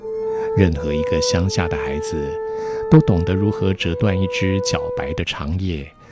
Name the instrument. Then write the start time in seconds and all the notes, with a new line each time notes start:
horn
0.00 A4
0.74 B4
1.44 A4
3.81 B4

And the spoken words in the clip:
任何一个乡下的孩子，都懂得如何折断一只皎白的长叶，